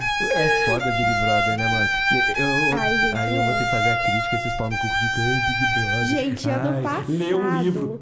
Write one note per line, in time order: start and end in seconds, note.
0.00 0.78 G#5
0.79 1.57 F5
1.57 2.34 G5
2.34 2.73 G#5
2.76 3.15 G5
3.15 4.70 F5
4.70 6.23 G5